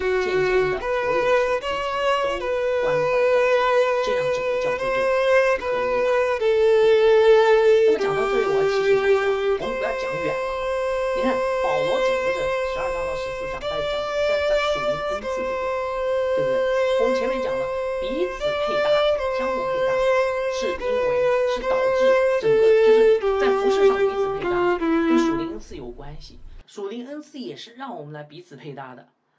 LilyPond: \new Staff \with { instrumentName = "violin" } { \time 4/4 \tempo 4 = 75 fis'4 b'4 cis''4 b'4~ | b'2 c''4 b'4 | a'2 g'2 | c''1~ |
c''4 d''2 c''4~ | c''2. d''4 | c''2 b'4 c''4 | a'4 g'4. f'8 e'4 | }